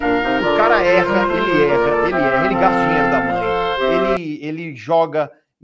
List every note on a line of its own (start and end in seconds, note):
0.00 0.23 A#2
0.00 0.21 D4
0.00 0.80 A#4
0.00 0.42 F5
0.22 0.43 C3
0.22 0.41 D#4
0.41 0.62 D3
0.41 2.08 F4
0.41 0.84 D5
0.62 0.83 D#3
0.84 1.07 F3
0.84 1.05 A4
0.84 1.67 C5
1.05 1.28 G3
1.05 1.26 A#4
1.28 1.47 A3
1.28 1.67 C5
1.47 1.68 F3
1.67 2.11 A#3
1.67 1.88 A#4
1.67 2.10 D5
1.90 2.10 A4
2.10 2.49 C4
2.10 3.37 C4
2.10 2.52 G4
2.10 2.53 E5
2.49 3.75 F3
2.49 3.34 A4
2.49 3.79 F5
3.34 3.76 A4
3.34 4.17 C5
3.76 4.17 C4
3.76 4.17 G4
3.76 4.17 E5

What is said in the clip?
O cara erra, ele erra, ele erra, ele gasta dinheiro da mãe, ele, ele joga